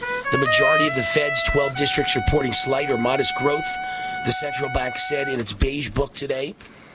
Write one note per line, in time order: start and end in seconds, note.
0.01 0.23 B4
0.24 0.45 C#5
0.45 0.86 D#5
0.86 1.73 E5
1.74 5.38 F#5